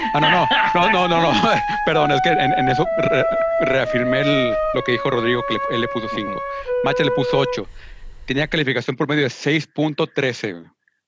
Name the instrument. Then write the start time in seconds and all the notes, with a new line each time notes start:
flute
0.00 A5
0.94 G#5
1.91 F#5
2.84 E5
3.82 D#5
4.74 C#5
6.65 B4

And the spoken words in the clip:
Ah, no, no, no, no, no, no. Perdón, es que en, en eso re- reafirmé el- lo que dijo Rodrigo, que le- él le puso 5. Macha le puso 8. Tenía calificación por medio de 6.13.